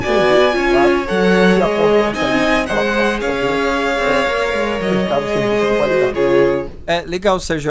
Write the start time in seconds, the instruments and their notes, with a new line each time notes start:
0.00 cello B3, viola F#4, violin D5 G#5
0.51 cello C#4, viola F4, violin C#5
1.07 cello F#3, viola A4, violin F#5
1.60 cello G#3, viola G#4, violin D#5
2.12 cello C4, viola D#4, violin D#5 G#5
2.66 cello G#3, viola G#4, violin C5 F#5
3.20 cello C#4, violin C#5 F5
3.98 cello C4
4.27 cello A#3, viola A#4
4.53 cello G#3
4.80 cello F#3, violin D#5
5.08 cello G#3, viola G#4
5.59 violin C5
5.85 viola F#4
6.13 cello C#3, viola F4, violin G#4 C#5